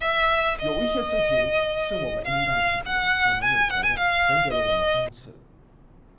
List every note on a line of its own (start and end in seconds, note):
0.01 0.57 E5
0.58 2.24 D#5
2.24 2.81 F5
2.85 3.41 F#5
3.41 3.69 G#5
3.69 3.82 F#5
3.82 3.96 G#5
3.96 4.50 F5
4.50 5.07 D#5